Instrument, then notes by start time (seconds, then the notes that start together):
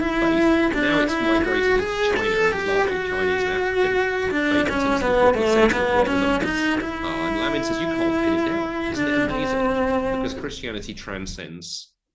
cello
0.00 E4
0.74 D4
1.07 E4
1.44 F#4
1.79 G#4
2.16 A4
2.52 G4
2.87 F#4
4.31 D4
4.69 C#4
5.01 B3
5.34 A3
5.72 B3
6.06 C#4
6.43 D#4
6.80 E4
8.95 D4
9.29 C4